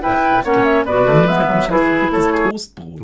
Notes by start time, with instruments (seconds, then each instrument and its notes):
0.00 clarinet E4, bassoon E4, oboe B4, flute G5
0.44 bassoon A#3, clarinet C#4, oboe C#5, flute F#5
0.64 flute E5
0.85 bassoon B3, clarinet F#4, oboe B4, flute D5
1.05 bassoon A3
1.24 bassoon G#3, clarinet B3, flute E5
1.47 bassoon F#3
1.69 bassoon E3, clarinet E4, oboe G#4, flute B4
2.10 bassoon A3, oboe A4, flute C#5
2.32 oboe G#4